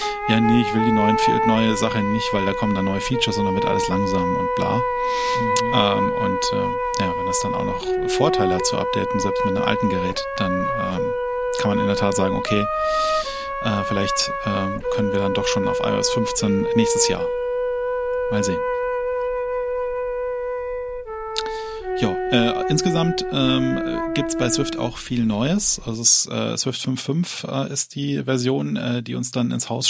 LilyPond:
\new Staff \with { instrumentName = "flute" } { \time 4/4 \tempo 4 = 77 gis'4 a'4 b'2 | ais'4 b'2.~ | b'2 fis'4 b'4~ | b'4 cis''4 b'2 |
dis''4 cis''2 b'4~ | b'4 ais'4 b'2~ | b'2. a'4 | fis'2 e'2 | }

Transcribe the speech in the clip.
ja, nee, ich will die neuen, neue Sache nicht, weil da kommen da neue Features und dann wird alles langsam und bla. Mhm. Ähm, und äh, ja, wenn das dann auch noch Vorteile hat zu updaten, selbst mit einem alten Gerät, dann ähm, kann man in der Tat sagen, okay, äh, vielleicht äh, können wir dann doch schon auf iOS 15 nächstes Jahr. Mal sehen. Ja, äh, insgesamt ähm, gibt's bei Swift auch viel Neues. Also es, äh, Swift 5.5 äh, ist die Version, äh, die uns dann ins Haus